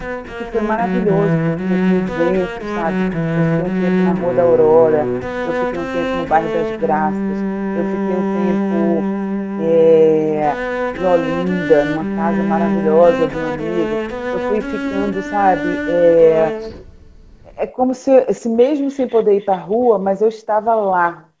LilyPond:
\new Staff \with { instrumentName = "cello" } { \time 4/4 \tempo 4 = 115 b8 ais8 gis8 fis8 e4 fis4 | b8 ais8 gis8 fis8 e4 fis4 | b,2 b4 c'4 | a4 g2.~ |
g1 | b4 c'4 d'4 g4~ | g4 c'8 b8 a4 b4 | cis'4 d'2 a4 | }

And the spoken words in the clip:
o que foi maravilhoso, porque tem um vento, sabe? Eu fiquei um tempo na Rua da Aurora, eu fiquei um tempo no bairro das Graças, eu fiquei um tempo é, em Olinda, numa casa maravilhosa de um amigo. Eu fui ficando, sabe, é, é como se, se mesmo sem poder ir para a rua, mas eu estava lá,